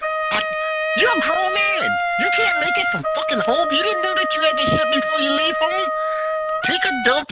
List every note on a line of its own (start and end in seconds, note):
0.01 1.79 D#5
1.79 2.99 F5
3.03 6.62 D#5
6.62 7.22 F#5